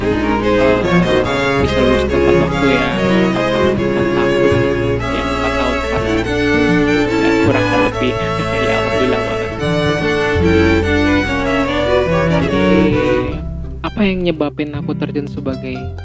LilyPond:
<<
  \new Staff \with { instrumentName = "violin" } { \time 4/4 \tempo 4 = 144 gis'8 ais'8 c''4 cis''8 dis''8 f''4 | dis''4 cis''4 f''4 dis''4~ | dis''4 cis''2. | e''2~ e''8 fis''16 g''16 fis''4~ |
fis''8 g''8 a''4 gis''4 e''4~ | e''2. fis''4~ | fis''4 g''4 fis''4. e''8 | d''4 cis''8 d''16 e''16 cis''4 b'4 | }
  \new Staff \with { instrumentName = "violin" } { \time 4/4 dis'4 gis'4 cis''8 c''8 cis''4 | c''4 gis'4 cis''2 | c''4 gis'2. | cis''2. a'4~ |
a'2 b'4 cis''4~ | cis''2. d''4 | a'2~ a'8 b'8 cis''4~ | cis''8 b'4 ais'16 gis'16 ais'4 fis'4 | }
  \new Staff \with { instrumentName = "viola" } { \time 4/4 c'8 cis'8 dis'4 f'8 fis'8 gis'4~ | gis'8 fis'8 f'4 gis'4 ais'4 | gis'8 fis'8 f'2. | gis'2 a'8 e'8 d'4~ |
d'4 e'4 d'4 a'4~ | a'1 | d'4 e'4 d'4 cis'4 | d'8 fis'8 g'8 cis'8 fis'8 e'8 dis'4 | }
  \new Staff \with { instrumentName = "cello" } { \time 4/4 gis2 f8 dis8 cis4 | gis4 cis4 cis'4 fis4 | gis4 cis2. | cis'2 a4 d'4~ |
d'4 cis'4 b4 a4~ | a2. d4 | d'4 cis'4 d'4 ais4 | b4 e4 fis4 b,4 | }
>>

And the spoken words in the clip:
uh, bisa lulus tepat waktu ya 4, 4 tahun ya 4 tahun pas. Nggak kurang nggak lebih. Ya alhamdulillah banget. Jadi apa yang nyebabin aku terjun sebagai